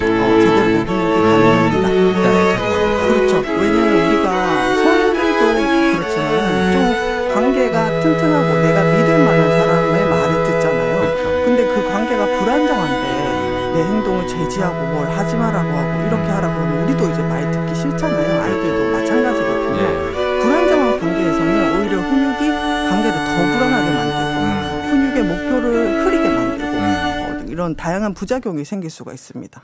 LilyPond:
<<
  \new Staff \with { instrumentName = "violin" } { \time 4/4 \tempo 4 = 70 a'4 cis''4 dis''2 | e''4 fis''4 gis''4 fis''4~ | fis''8 e''2.~ e''8~ | e''4 fis''2.~ |
fis''4 e''2.~ | e''4 d''8 cis''2 d''8~ | d''8 e''4 fis''2~ fis''8~ | fis''2 e''4 fis''4 | }
  \new Staff \with { instrumentName = "violin" } { \time 4/4 e'4 a'4. cis''8 b'4 | gis'4 fis'4 b'8 cis''4. | b'1~ | b'1~ |
b'1~ | b'4 e'2~ e'8 b'8~ | b'8 a'2.~ a'8~ | a'1 | }
  \new Staff \with { instrumentName = "viola" } { \time 4/4 cis'4 e'4 fis'8 a'8 gis'8 fis'8 | e'4 b'8 a'8 gis'8 e'8 a'4~ | a'8 fis'8 gis'2.~ | gis'4 dis'2.~ |
dis'4 gis'2.~ | gis'4. a'4 g'4 fis'8~ | fis'8 e'4 d'2~ d'8~ | d'2 e'4 d'4 | }
  \new Staff \with { instrumentName = "cello" } { \time 4/4 a,4 a4 fis4 gis4 | cis'4 dis'4 e'8 cis'8 a8 fis8 | b4 e2.~ | e4 b2~ b16 b,8.~ |
b,4 e2.~ | e4. a2 b8~ | b8 cis'4 d'4. d4~ | d4 d'4 cis'4 d'4 | }
>>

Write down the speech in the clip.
어, 제대로 된 훈육이 가능합니다. 음, 일단 애착이 먼저다. 그렇죠. 왜냐하면 우리가 성인들도 그렇지만은 음. 좀 관계가 튼튼하고 내가 믿을 만한 사람의 말을 듣잖아요. 음. 그렇죠. 근데 그 관계가 불안정한데 음. 내 행동을 제지하고 뭘 하지 마라고 하고 이렇게 음. 하라 그러면 우리도 이제 말 듣기 싫잖아요. 아이들도 그렇죠. 마찬가지거든요. 예. 불안정한 관계에서는 오히려 훈육이 관계를 더 불안하게 만들고 음. 훈육의 목표를 흐리게 만들고 음. 어, 이런 다양한 부작용이 생길 수가 있습니다.